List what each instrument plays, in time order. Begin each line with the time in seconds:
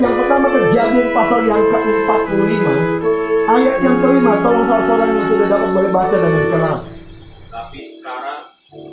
0.00 tuba F4, clarinet G#4, viola B4, trumpet D5
0.41 viola A4, clarinet A4
0.75 tuba G#3, clarinet E4, viola B4, trumpet E5
1.51 tuba A3, viola A4, trumpet C5
2.25 tuba E3, viola G#4, trumpet B4
3.01 tuba A3, viola A4, trumpet C#5
3.77 tuba F3, clarinet C#4, viola G#4
4.49 tuba F#3, viola F#4, trumpet A4
6.00 clarinet F#4, viola A4, trumpet D5
6.38 tuba E3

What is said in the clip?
Yang pertama kejadian pasal yang ke-45. Ayat yang kelima. Tolong salah seorang yang sudah dapat boleh baca dengan keras. Tapi sekarang